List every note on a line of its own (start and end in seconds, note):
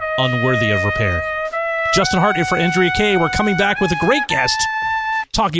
0.00 1.50 D#5
1.51 2.01 E5
2.01 3.75 F#5
3.75 4.25 G#5
4.28 5.24 A5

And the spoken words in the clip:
unworthy of repair. Justin Hart for Andrea Kaye. We're coming back with a great guest talking